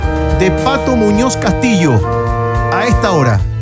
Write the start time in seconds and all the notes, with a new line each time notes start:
0.00 D#3 D#4 A#4 G5
2.02 A#3 F4 D5